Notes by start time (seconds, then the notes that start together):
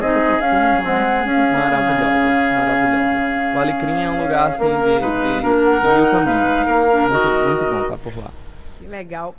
0.00 C4 D#4 G#4 D#5
0.39 C#4 F5
0.82 G#3 C4 F#5
1.23 C#4 F5
1.67 C#3
4.15 C#4
4.58 A#3 A#4
4.98 G#3 D#4 B4
5.39 A#3 D4 A#4
5.63 F#5
5.82 D#3 D#4
6.24 G#3 B4 F5
6.66 A#3 A#4
6.90 D4
7.10 D#3 F#4 D#5